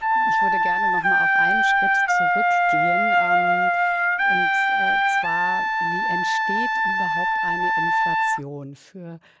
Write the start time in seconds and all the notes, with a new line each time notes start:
0.00 A5
1.03 G5
2.07 F5
4.18 G5
5.23 A5